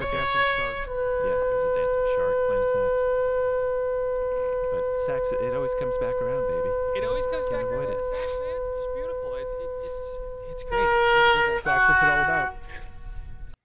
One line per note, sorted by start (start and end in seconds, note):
0.00 0.87 C#5
0.87 10.71 B4
10.71 11.60 A#4
11.65 12.54 F#4